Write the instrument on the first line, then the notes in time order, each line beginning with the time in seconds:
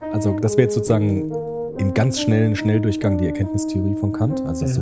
tuba
0.01 D#4
0.43 G#3
0.86 D#3
1.30 A#3
1.75 C4
2.16 D4
2.57 D#4
3.02 D4
3.42 D#4
4.29 C4